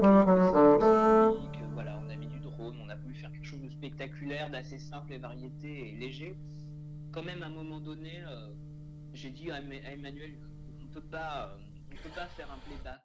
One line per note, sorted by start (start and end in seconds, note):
0.00 0.25 G3
0.25 0.52 F#3
0.52 0.79 D3
0.79 1.31 A3
1.31 11.93 D3